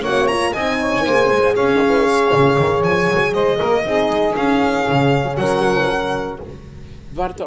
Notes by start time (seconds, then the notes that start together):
0.00 A#3 F#4 C#5 F#5
0.27 F4 A#5
0.53 C4 D#4 D#5 G#5
0.79 C#5
1.04 A#3 G#4 C5
1.31 G#3
1.54 C#4 C#5 F5
2.32 C#3
2.58 D#3
2.82 F3 G#5
3.09 F#3
3.33 G#3 C5 D#5
3.57 A#3 A#4
3.84 C4 D#4 G#4
4.09 G#3
4.35 C#4 F5
4.88 C#3
5.36 F#3 A#4 F#5